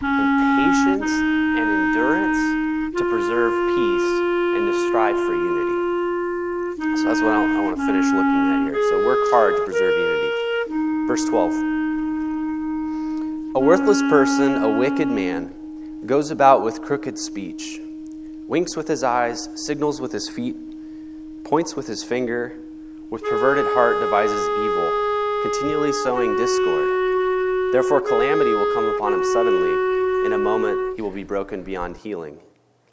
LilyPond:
\new Staff \with { instrumentName = "clarinet" } { \time 4/4 \tempo 4 = 62 cis'4 dis'2 f'4~ | f'2. dis'4 | cis'4 gis'4 ais'4 dis'4~ | dis'2 cis'2 |
dis'1~ | dis'1 | gis'2. fis'4~ | fis'4 gis'4 fis'2 | }